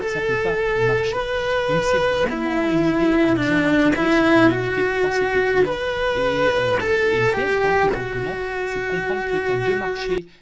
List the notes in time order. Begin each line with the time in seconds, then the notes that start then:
0.00 A4
1.12 B4
2.29 E4
3.36 D4
3.95 E4
4.50 F#4
5.64 B4
6.80 A4
7.33 G4
7.94 F#4